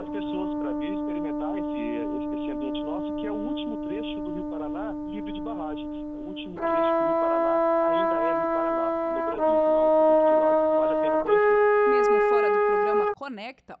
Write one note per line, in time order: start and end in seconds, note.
0.00 6.56 D4
6.57 9.37 E4
9.37 11.25 D#4
11.27 13.14 G#4